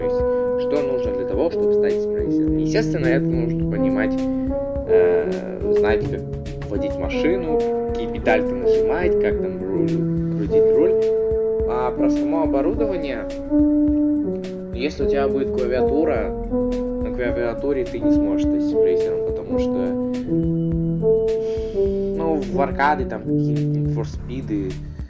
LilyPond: \new Staff \with { instrumentName = "tuba" } { \time 4/4 \tempo 4 = 80 b2 gis4 dis4 | e4 c'4 cis'8 a8 fis8 gis8 | cis4 cis'8 b8 ais4 b8 a8 | gis8 fis8 e4 a2 |
d'4 cis'4 d'4 fis4 | gis4 ais4 b4 cis'4 | d'4 a4 b4 e4 | a4 g4 fis4 d4 | }